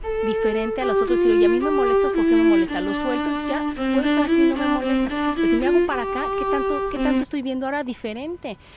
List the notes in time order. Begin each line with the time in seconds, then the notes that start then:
0.03 A4
0.81 G4
1.07 F4
1.60 G4
2.14 E4
2.68 D4
3.76 C4
4.03 D4
4.27 E4
4.57 D4
4.80 C4
5.09 D4
5.36 E4
5.61 F4
5.90 G4
6.95 C4